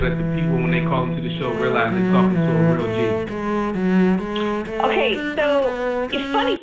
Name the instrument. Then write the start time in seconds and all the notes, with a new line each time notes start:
cello
0.01 E3
1.41 A3
1.90 F#3
2.34 E3
2.80 A3
3.29 G#3
3.74 F#3
4.18 G#3
4.66 A3
5.14 D4
5.39 C#4
5.62 B3
6.11 C#4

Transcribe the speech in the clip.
that the people, when they call into the show, realize they're talking to a real G. Okay, so a funny